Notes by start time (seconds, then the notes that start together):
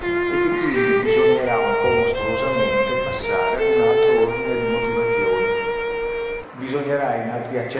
0.01 F4
0.73 G4
1.05 A4
1.45 A#4
2.13 C5
3.21 A#4
3.57 A4
4.28 A#4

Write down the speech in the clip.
e che quindi bisognerà un po' mostruosamente passare ad un altro ordine di motivazioni. Bisognerà in altri,